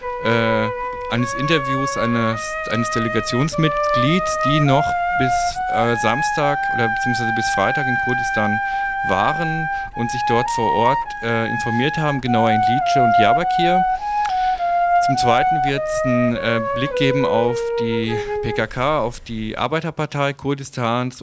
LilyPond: \new Staff \with { instrumentName = "flute" } { \time 4/4 \tempo 4 = 103 b'2 cis''2 | dis''2 d''4 dis''4 | f''4. fis''8 gis''4 g''4~ | g''1~ |
g''4 gis''4 ais''4 gis''4~ | gis''4 fis''4 f''4 fis''4 | gis''8 fis''8 f''4 fis''4 dis''4 | cis''4 b'4 ais'4 gis'4 | }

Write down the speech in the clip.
äh, eines Interviews eines, eines Delegationsmitglieds, die noch bis äh, Samstag oder beziehungsweise bis Freitag in Kurdistan waren und sich dort vor Ort äh, informiert haben, genauer in Lice und Jabakir. Zum Zweiten wird es einen äh, Blick geben auf die PKK, auf die Arbeiterpartei Kurdistans